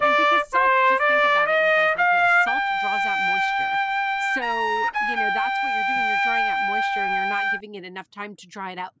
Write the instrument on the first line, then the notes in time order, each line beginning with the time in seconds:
trumpet
0.00 D5
0.52 C5
0.99 D5
1.46 D#5
1.97 F5
2.46 G5
4.41 A#5
4.93 G#5
5.15 G5